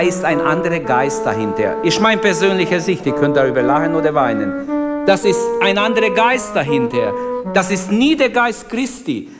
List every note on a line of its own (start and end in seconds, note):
0.00 0.27 F#3
0.27 0.82 E3
0.82 3.02 A3
3.05 3.57 D3
3.57 4.12 D4
4.13 4.65 C#4
4.65 5.20 D4
5.21 5.76 A#3
5.76 6.31 B3
6.33 6.60 G#3
6.66 6.89 A#3
6.89 7.43 B3
7.43 7.98 F#3